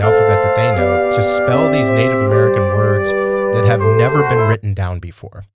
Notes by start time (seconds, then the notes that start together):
0.00 A3 A4 C5 F5
0.75 B3 G4 D5
1.52 C4 E5
1.87 C5
2.30 G3 D5
3.05 B4
3.79 A3 A4 C5
4.16 F#4
4.37 E4